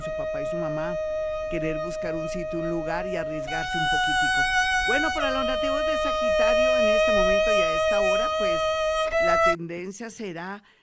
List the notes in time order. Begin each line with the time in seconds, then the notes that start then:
0.00 D#5
3.47 F#5
5.19 D#5
9.11 E5